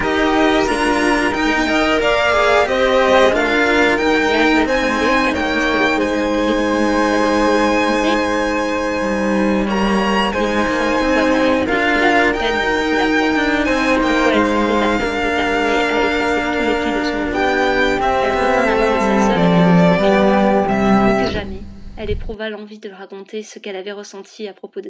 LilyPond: <<
  \new Staff \with { instrumentName = "violin" } { \time 4/4 \tempo 4 = 90 dis''4 ais''4 g''4 f''4 | dis''4 f''4 g''4 gis''4 | g''4 gis''2.~ | gis''2~ gis''8 ais''4 gis''8~ |
gis''4. f''4 g''4.~ | g''8 gis''8 g''8 f''2~ f''8~ | f''2 g''4 e''4~ | e''4 d''2 e''4 | }
  \new Staff \with { instrumentName = "flute" } { \time 4/4 ais'2~ ais'8 dis''8 d''4 | c''4 ais'2 c''4 | cis''4 c''2.~ | c''2~ c''8 cis''4 c''8~ |
c''4. ais'2~ ais'8~ | ais'8 c''2 ais'4.~ | ais'2 g'2 | a'2 g'2 | }
  \new Staff \with { instrumentName = "cello" } { \time 4/4 g'4 f'4 dis'8 ais'4 gis'8 | g'4 f'4 dis'2~ | dis'1~ | dis'2~ dis'8 ais4 dis'8~ |
dis'4. f'4 dis'4.~ | dis'2~ dis'8 d'4.~ | d'2. c'4~ | c'2 b4 g4 | }
  \new Staff \with { instrumentName = "cello" } { \time 4/4 dis'4 d'4 dis'4 ais4 | c'4 d'4 dis'4 c'4 | ais4 gis2.~ | gis4. g2 gis8 |
ais8 c'4 d'4 dis'4. | d'8 c'8 ais8 gis4 ais4.~ | ais2 b4 c'8 b8 | a8 g8 f4 g4 c4 | }
>>